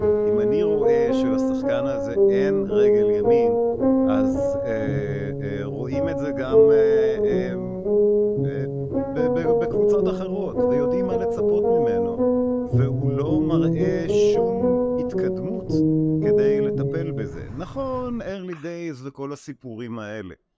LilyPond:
\new Staff \with { instrumentName = "tuba" } { \time 4/4 \tempo 4 = 111 gis4. ais8 c'4 cis'4 | g4 gis4 ais4 c'4 | cis'4 cis2 cis'4 | a4~ a16 gis16 fis4 gis4 cis8~ |
cis8 cis'8 b8 ais8 gis8 fis4 b8~ | b8 ais8 gis8 ais4 b4 b,8 | cis8 dis8 e8 fis8 gis8 ais8 b4 | fis4 dis4 gis4 cis4 | }